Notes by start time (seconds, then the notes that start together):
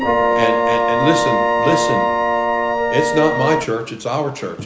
0.00 A#3 F4 D5 A#5
2.77 A#4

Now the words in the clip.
Right. And, and, and listen, listen, it's not my church, it's our church.